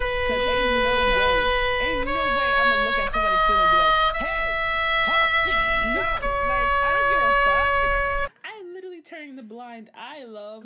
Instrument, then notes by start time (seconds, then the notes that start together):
oboe
0.00 B4
2.05 C#5
3.13 D#5
4.13 E5
6.21 C#5